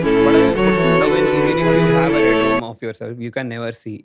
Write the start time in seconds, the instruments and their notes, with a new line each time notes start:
0.00 cello A2, viola C#4, violin E4 A4
0.53 cello F#3, viola F#4, violin A4 C#5
0.76 cello E3
1.05 cello D3, violin B4
1.56 cello E3, viola E4, violin G#4
2.06 cello A3, violin A4
2.13 violin C#5